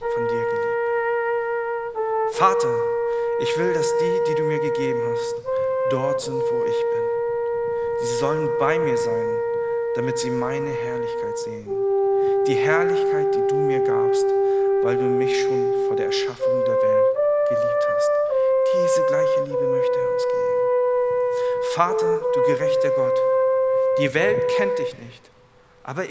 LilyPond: \new Staff \with { instrumentName = "horn" } { \time 4/4 \tempo 4 = 77 ais'2~ ais'8 a'8 ais'4~ | ais'2. c''4 | ais'1~ | ais'2. g'4~ |
g'1~ | g'4 c''4 d''4. c''8~ | c''4 b'2. | a'8 b'8 c''2 b'4 | }